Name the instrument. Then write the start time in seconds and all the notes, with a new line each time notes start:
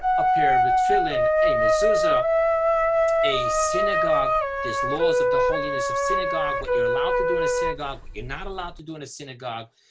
flute
0.00 F#5
1.10 D#5
2.21 E5
3.31 D#5
4.41 C#5
4.98 B4
5.52 C#5
6.66 B4